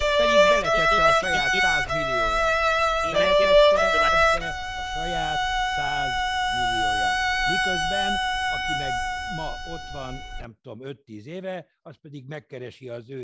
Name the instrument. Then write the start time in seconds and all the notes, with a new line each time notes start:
violin
0.00 D5
0.63 E5
1.22 F#5
1.88 E5
3.14 D5
3.76 E5
4.40 F#5